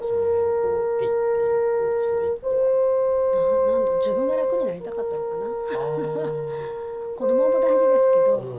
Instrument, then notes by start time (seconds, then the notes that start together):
horn
0.00 A#4
2.42 C5
4.80 A#4
7.20 C5